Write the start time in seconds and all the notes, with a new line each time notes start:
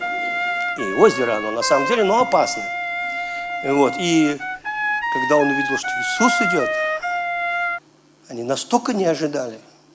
0.00 F5
0.77 C#5
1.60 C5
1.97 F5
4.38 F#5
4.63 G#5
5.01 A#5
5.39 G#5
5.83 F#5
6.19 F5
6.58 D#5
7.02 F5